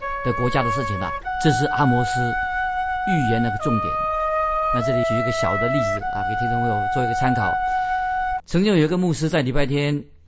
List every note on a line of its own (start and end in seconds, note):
0.00 1.20 C#5
1.23 3.59 F#5
3.59 4.79 D#5
4.79 5.99 E5
6.00 8.40 F#5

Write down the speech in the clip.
的国家的事情了。这是阿摩斯预言的个重点。那这里举一个小的例子啊，给听众朋友做一个参考。曾经有一个牧师在礼拜天